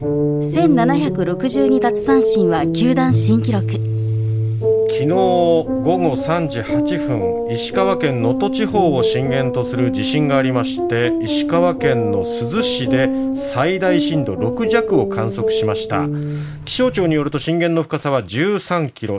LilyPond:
\new Staff \with { instrumentName = "tuba" } { \time 4/4 \tempo 4 = 117 d4 e4 fis4 gis4 | a4 e4 a,2~ | a,4 a4 b4 c'4 | cis'4 d'4 ais4 b4 |
c'4 f8 a8 b4 c'4~ | c'4 f'8 e'8 d'8 c'8 ais4~ | ais8 b8 c'4 cis'4 d'8 cis'8 | b8 a8 g4 a4 d4 | }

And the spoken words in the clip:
1762奪三振は球団新記録。昨日午後3時8分石川県能登地方を震源とする地震がありまして石川県の珠洲市で最大震度6弱を観測しました 気象庁によると震源の深さは13キロ。